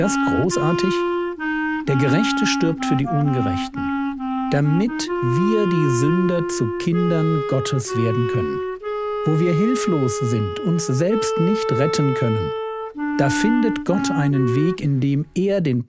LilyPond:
\new Staff \with { instrumentName = "clarinet" } { \time 4/4 \tempo 4 = 130 cis'4 f'2 dis'4 | cis'2 c'8 ais8 c'4 | cis'4 c'4 cis'8 dis'8 f'4~ | f'2. gis'4~ |
gis'4 fis'2 gis'4~ | gis'1 | a'1 | d'2 cis'4 fis'4 | }